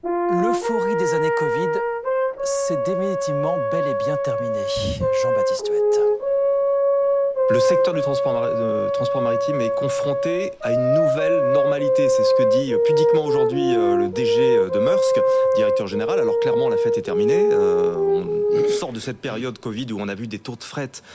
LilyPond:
\new Staff \with { instrumentName = "horn" } { \time 4/4 \tempo 4 = 102 f'4 ais'2~ ais'8 c''8 | cis''1~ | cis''8 c''4 gis'4 cis''4.~ | cis''8 c''4 cis''2~ cis''8~ |
cis''2 dis''4 cis''4 | c''4. ais'4 a'8 f'4 | ais'4 c''2 ais'4~ | ais'4 gis'4. g'8 gis'4 | }